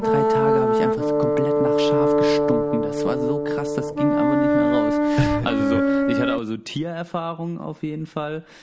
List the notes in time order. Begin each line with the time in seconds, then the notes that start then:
0.00 A3
0.96 D3
3.95 D4
5.44 C#4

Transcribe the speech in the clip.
drei Tage habe ich einfach komplett nach Schaf gestunken. Das war so krass, das ging einfach nicht mehr raus. Also so, ich hatte auch so Tiererfahrungen auf jeden Fall